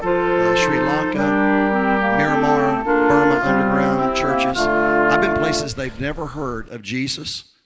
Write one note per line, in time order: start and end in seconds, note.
0.00 1.12 F3
0.00 0.59 F4
0.00 1.13 A4
0.00 1.17 C5
0.61 1.16 D#4
1.12 2.25 G3
1.12 1.71 D4
1.12 2.85 G4
1.12 2.27 A#4
1.71 1.99 C4
2.00 2.27 A#3
2.27 2.84 A3
2.27 2.83 C4
2.27 3.40 A4
2.84 3.41 A#3
2.84 3.41 D4
2.84 3.96 F4
3.42 3.97 G3
3.42 4.55 C4
3.42 4.54 G4
3.96 4.25 C4
3.96 4.52 E4
4.26 4.54 A#3
4.53 5.68 D3
4.53 5.69 A3
4.53 5.67 F4
4.53 5.68 F4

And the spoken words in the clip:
uh, Sri Lanka, Myanmar, Burma underground churches. I've been places they've never heard of Jesus